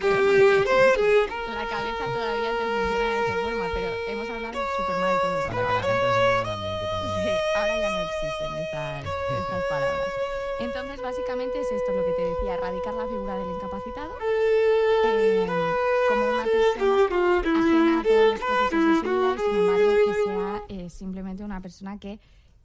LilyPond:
\new Staff \with { instrumentName = "violin" } { \time 4/4 \tempo 4 = 93 g'4 c''8 gis'8 ais'2~ | ais'2. cis''4~ | cis''8 b'8 cis''4 dis''2~ | dis''2 cis''2~ |
cis''4 b'2.~ | b'2 a'2 | b'4. a'8 g'8 f'8 e'4 | a'8 b'8 e'8 fis'8 gis'2 | }